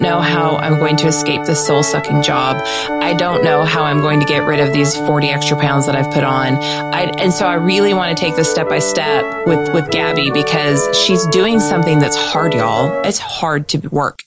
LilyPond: <<
  \new Staff \with { instrumentName = "trumpet" } { \time 4/4 \tempo 4 = 146 fis''1 | e''4 fis''4 g''4 fis''4 | e''8 d''8 cis''4 d''4 e''4 | fis''1~ |
fis''1~ | fis''4 e''2 fis''4 | e''4 d''2 cis''4 | fis''2 e''2 | }
  \new Staff \with { instrumentName = "horn" } { \time 4/4 a'1~ | a'1 | b'4 a'2.~ | a'1~ |
a'1 | b'2 a'2 | gis'4 a'4 b'4 a'4~ | a'2 b'4 cis''4 | }
  \new Staff \with { instrumentName = "trombone" } { \time 4/4 d'1 | cis'4 d'4 e'4 d'4 | b4 e'4 d'4. cis'8 | d'1~ |
d'1~ | d'2 cis'4 d'8 cis'8 | b4 fis'4 e'2 | d'2. cis'4 | }
  \new Staff \with { instrumentName = "tuba" } { \time 4/4 d1 | a4 d'4 cis'4 d'4 | gis4 a8 g8 fis8 d8 a4 | d1~ |
d2 d'4. cis'8 | b8 a8 g4 a4 d4 | e4 fis4 gis4 a4 | d4 d'4 gis4 ais4 | }
>>